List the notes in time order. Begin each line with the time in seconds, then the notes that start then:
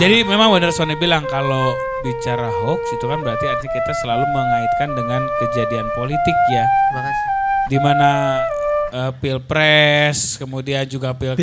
0.00 A#4
1.22 C5
2.03 A#4
3.22 D5
3.65 E5
4.06 F5
4.86 D5
6.11 F5
6.49 G5
6.89 G#5
7.28 G5
7.73 F5
8.12 E5
8.49 D5